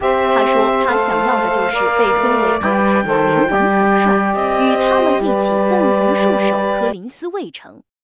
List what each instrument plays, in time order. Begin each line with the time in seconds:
0.00 cello C4, saxophone G4 C5, clarinet E5
0.85 cello A3, saxophone A4, clarinet F5
1.72 cello A#3, saxophone A#4 D5
2.17 cello A3
2.60 cello G3, saxophone B4, clarinet G5
3.04 cello D#3, saxophone A4 C5
3.47 cello G3, saxophone G4 D5
4.34 cello C4, clarinet D#5
4.78 saxophone C5
5.19 cello G3, saxophone B4, clarinet D5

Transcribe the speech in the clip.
他说，他想要的就是被尊为阿凯亚联盟统帅，与他们一起共同戍守科林斯卫城。